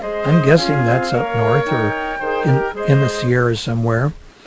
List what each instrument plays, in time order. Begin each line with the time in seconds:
0.00 bassoon G#3, clarinet G#4, oboe C5, flute D#5
0.55 bassoon C#4, clarinet F4, oboe G#4, flute F5
0.86 bassoon C4
1.10 bassoon A#3, clarinet A#4, oboe C#5
1.65 bassoon D#4, flute G5
2.19 bassoon D#3, clarinet G#4, oboe C5
2.44 clarinet G4, oboe A#4
2.71 bassoon G#3, clarinet G#4, oboe C5, flute D#5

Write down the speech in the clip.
I'm guessing that's up north or in in the Sierras somewhere.